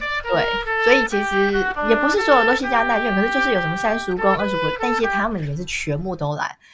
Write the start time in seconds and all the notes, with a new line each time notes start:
0.00 D5
0.24 A#4
0.65 A4
1.10 G4
1.52 F#4
1.74 D4
2.16 A4
2.62 G4
4.17 A4
4.38 B4
4.79 A4
5.02 G4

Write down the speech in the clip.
对，所以其实也不是所有都惜家带眷，可是就是有什么三叔公、二叔婆，但一些他们也是全部都来，